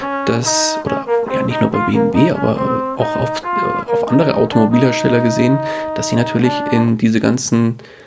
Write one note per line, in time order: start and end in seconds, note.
0.00 0.42 C#4
0.44 0.85 D#4
0.85 1.06 C#4
1.06 1.27 A#3
1.28 1.49 C4
1.49 1.71 D#4
1.73 1.93 F4
1.93 2.13 A#3
2.13 2.33 D#4
2.33 2.54 C#4
2.56 2.99 C4
2.99 3.42 D#4
3.43 3.86 F4
3.86 4.07 A#3
4.07 4.49 D#4
4.50 4.71 D4
4.71 6.42 D#4
6.43 6.86 D4